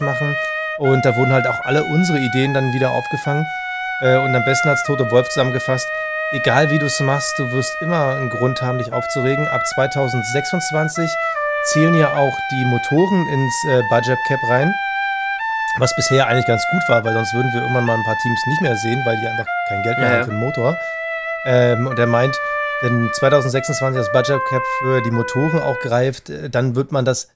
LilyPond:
\new Staff \with { instrumentName = "trumpet" } { \time 4/4 \tempo 4 = 74 dis''4 f''4 fis''4 gis''4 | fis''4 f''4 dis''2~ | dis''2. e''4 | fis''4. e''8 d''4 g''4 |
ais''4 a''4 g''4 a''8 e''8 | f''4 g''4 a''4 g''4 | f''4 e''2 d''4~ | d''4 e''8 d''8 c''4 b'4 | }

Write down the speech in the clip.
machen. Und da wurden halt auch alle unsere Ideen dann wieder aufgefangen. Äh, und am besten hat es Toto Wolf zusammengefasst, egal wie du es machst, du wirst immer einen Grund haben, dich aufzuregen. Ab 2026 zählen ja auch die Motoren ins äh, Budget Cap rein. Was bisher eigentlich ganz gut war, weil sonst würden wir irgendwann mal ein paar Teams nicht mehr sehen, weil die einfach kein Geld mehr ja, haben für den Motor. Ähm, und er meint, wenn 2026 das Budget Cap für die Motoren auch greift, äh, dann wird man das